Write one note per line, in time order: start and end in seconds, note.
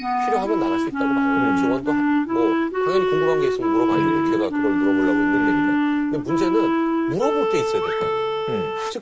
0.00 0.44 B3
0.44 0.89 E4
0.91 1.80 C#4
1.82 2.26 D4
2.26 2.70 E4
2.71 3.58 F#4
3.58 4.48 E4
4.48 6.25 D4
6.25 7.14 E4
7.18 8.93 A4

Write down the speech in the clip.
필요하면 나갈 수 있다고 봐요. 그리고 증언도 하- 뭐 당연히 궁금한 게 있으면 물어봐야죠. 국회가 그걸 물어보려고 있는 데니까요. 근데 문제는 물어볼 게 있어야 될거 아니에요. 지금